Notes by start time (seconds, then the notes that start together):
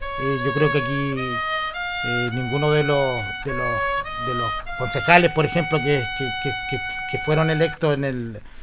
0.00 C#5
1.16 D#5
1.73 F5
2.30 F#5
3.47 C#5
4.04 D#5
4.66 F5
5.17 F#5